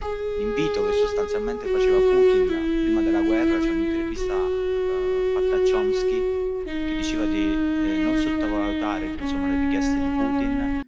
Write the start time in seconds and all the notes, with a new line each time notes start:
0.01 G#4
1.65 F#4
2.48 E4
4.16 F#4
6.66 D#4
9.20 C#4